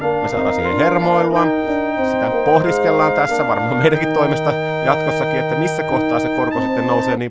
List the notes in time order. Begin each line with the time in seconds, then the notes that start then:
0.00 A#3 D4 A#4 F5
0.35 C4 D#4
0.64 F4
0.70 D4
0.97 A#3 D4
1.30 D#4 G5
1.66 D4
1.95 C4 C5
2.31 A#3
2.64 G#3 F5
3.27 A#3 D4 A#4
3.92 D#3 D#4 G5
5.89 D#4
6.51 C4 A5
6.57 C5